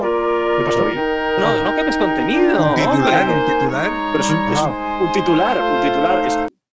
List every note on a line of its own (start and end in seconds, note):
0.00 0.92 A#3
0.00 0.93 F4
0.00 2.79 A#4
0.00 0.93 D5
0.94 1.87 D#3
0.94 5.55 D#4
0.94 2.79 G5
1.87 2.31 D#4
2.31 2.77 D4
2.77 3.23 C4
2.77 3.68 C5
2.77 3.02 G#5
3.02 3.24 G5
3.24 3.71 A#3
3.24 3.70 G#5
3.68 4.16 G#3
3.68 4.61 C#5
3.68 4.62 A#5
4.16 4.62 G3
4.62 5.55 G#3
4.62 6.48 C5
4.62 5.54 G#5
5.55 6.48 A3
5.55 6.01 F4
5.55 6.48 F5
6.04 6.48 D#4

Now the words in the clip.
¡Oh! ¿Qué pasó, Billy? No, no quemes contenido. Un titular, hombre. un titular. Pero es un, es un- Wow. un titular, un titular, es